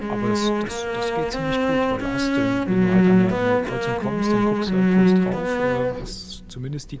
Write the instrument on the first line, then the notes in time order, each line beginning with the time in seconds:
cello
0.00 G#3
0.67 A#3
1.32 C4
2.00 C#4
2.67 F#3
3.30 B3
3.68 A#3
4.00 G#3
4.66 F#3
5.32 B3